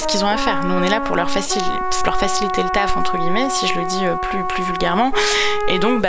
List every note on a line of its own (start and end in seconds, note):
0.00 0.30 D#4
0.32 1.49 C#4
1.49 5.09 F#4
5.12 6.02 G#4